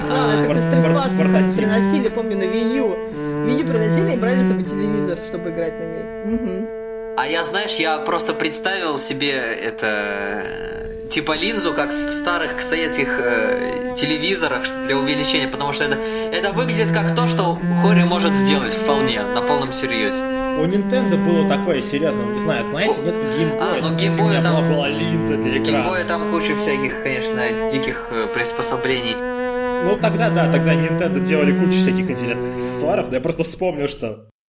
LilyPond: \new Staff \with { instrumentName = "cello" } { \time 4/4 \tempo 4 = 58 d8 e8 fis8 g8 a4 d8 e8 | fis8 d8 a2.~ | a2. d'4 | b2 c'4 a4 |
e4 f8 g8 a8 b8 c'4 | g4 gis4 a4 e4 | a,4 gis4 a4 ais4 | b4 e4 fis4 b,4 | }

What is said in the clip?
экран, это как Пор- в Street пор- Pass портативный. приносили, помню, на Wii U. Wii U приносили и брали с собой телевизор, чтобы играть на ней. Мгм. А я, знаешь, я просто представил себе это типа линзу, как в старых советских э, телевизорах для увеличения, потому что это, это выглядит как то, что Хори может сделать вполне, на полном серьезе. У Nintendo было такое, серьезно, не знаю, знаете, нет, у Game Boy а, ну, Game Boy там, была, была линза для экрана. Game Boy там куча всяких, конечно, диких э, приспособлений. Ну тогда да, тогда Nintendo делали кучу всяких интересных аксессуаров, но я просто вспомнил, что